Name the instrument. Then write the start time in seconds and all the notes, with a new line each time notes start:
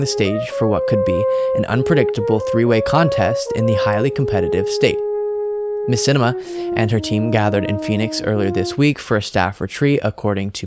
horn
0.00 G#4
0.24 D#5
0.49 C#5
0.72 C5
1.69 G#4
2.15 A#4
2.38 C5
2.63 C#5
3.46 A#4
3.58 C5
4.05 G#4
6.20 F#4
6.45 F4
6.91 D#4
8.34 F4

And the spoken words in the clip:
the stage for what could be an unpredictable three way contest in the highly competitive state. Ms. Sinema and her team gathered in Phoenix earlier this week for a staff retreat, according to